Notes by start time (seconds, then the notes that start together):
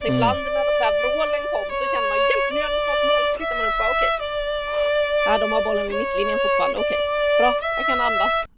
0.00 D5
1.69 C#5
2.50 D5
3.40 E5
4.19 D5
5.90 C#5
6.77 D5
7.60 E5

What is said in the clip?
Så mm. ibland när de där vrålen kom så känner man hjälp nu gör de snart mål. Så tittar man upp och okej. Okay. Äh, de har bollen vid mittlinjen fortfarande. Okej, okay. bra. Jag kan andas.